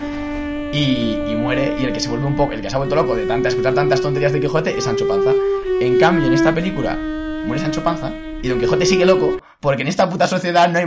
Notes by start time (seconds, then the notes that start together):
0.00 D4
2.82 F#4
4.69 G4
5.63 F#4
6.09 E4
6.57 D#4
8.43 F#4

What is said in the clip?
y, y muere y el que se vuelve un poco el que se ha vuelto loco de tanta escuchar tantas tonterías de Quijote es Sancho Panza en cambio en esta película muere Sancho Panza y Don Quijote sigue loco porque en esta puta sociedad no hay